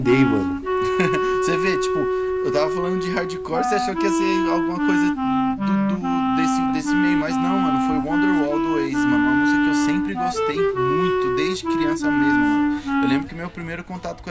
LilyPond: \new Staff \with { instrumentName = "clarinet" } { \time 4/4 \tempo 4 = 145 cis'4. fis'2~ fis'8~ | fis'1~ | fis'8 b4 e'2 d'8~ | d'8 c'4 g4 c'4.~ |
c'8 d'4 c'2 d'8~ | d'8 e'4 d'2~ d'8~ | d'8 b8 a'8 g'8 fis'2 | e'4 d'2 cis'4 | }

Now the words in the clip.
Day, mano. Você vê, tipo, eu tava falando de hardcore, você achou que ia ser alguma coisa do, do- desse, desse meio, mas não, mano, foi Wonderwall do Oasis, mano, uma música que eu sempre gostei muito, desde criança mesmo, mano. Eu lembro que meu primeiro contato com